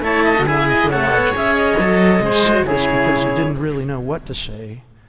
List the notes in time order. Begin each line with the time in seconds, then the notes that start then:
0.00 A3 E4 C#5 A5
0.23 D#5
0.36 F#4
0.45 E4 G#4 E5 G#5
0.68 D#5
0.90 A3 A4 C#5 F#5
1.10 B3
1.31 C#4 G#4 E5
1.54 D#5
1.79 F#3 A4
2.19 G#3 G#4 C5
2.47 F#4
2.65 C#3 E4 G#4 C#5